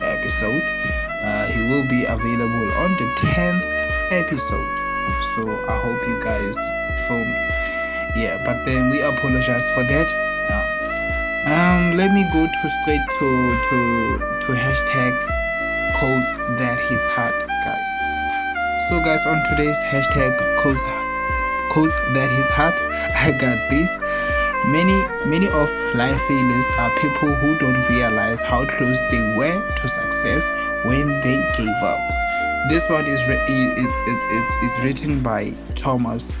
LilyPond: \new Staff \with { instrumentName = "trumpet" } { \time 4/4 \tempo 4 = 55 dis''4 e''4 cis''4 dis''4 | cis''4 b'4 e''2 | dis''2 e''4 g''4 | c''4 d''4 e''4 d''4 |
g''4 f''4 e''8 d''8 c''4 | d''4 e''4 d''8 c''8 ais'4 | c''4 d''4 dis''4 d''4~ | d''8 dis''8 f''4 dis''4 c''4 | }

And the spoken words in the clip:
episode. Uh, he will be available on the tenth episode. So I hope you guys feel me. Yeah, but then we apologize for that. Um, let me go to straight to to to hashtag codes that his heart, guys. So, guys, on today's hashtag codes codes that his heart, I got this. Many many of life failures are people who don't realize how close they were to success when they gave up. This one is it's, it's it's it's written by Thomas